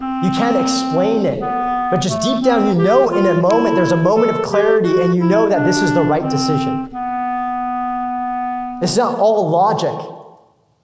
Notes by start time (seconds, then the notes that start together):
0.00 C4
1.39 B3
2.07 A3
2.39 C4
2.76 G4
3.08 F4
3.46 E4
4.12 A4
4.49 G4
4.81 F#4
5.17 E4
5.51 D4
6.18 C4
6.91 B3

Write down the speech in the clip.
You can't explain it, but just deep down, you know in a moment, there's a moment of clarity, and you know that this is the right decision. It's not all logic.